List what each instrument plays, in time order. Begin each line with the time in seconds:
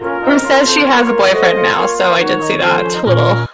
0.00 tuba A#3, trombone C#4, horn F4, trumpet A#4
0.22 tuba C4, trombone D#4
0.41 tuba C#4, trombone F4
0.47 horn A#4
0.65 tuba C4, horn A4, trumpet C5
0.84 tuba A#3, horn A#4, trumpet C#5
1.31 tuba A3, trombone F#4, horn C5, trumpet D#5
1.55 trombone F4
1.72 tuba A#3, horn A#4, trumpet C#5
1.98 trumpet C5
2.16 tuba D#3, trombone F#4, trumpet C#5
2.40 trombone D#4
2.59 tuba F3, trombone C4, horn A4, trumpet C5
2.81 trombone C#4
2.94 trombone D#4
3.04 tuba A#2, trombone C#4, horn F4, trumpet A#4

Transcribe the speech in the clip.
Who says she has a boyfriend now? So I did see that little